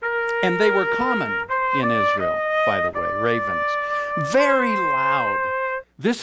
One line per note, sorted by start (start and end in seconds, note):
0.02 1.48 A#4
1.48 1.82 C5
1.82 2.18 D5
2.19 2.92 D#5
2.93 4.38 D5
4.38 5.84 C5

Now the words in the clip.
And they were common in Israel, by the way, ravens. Very loud. This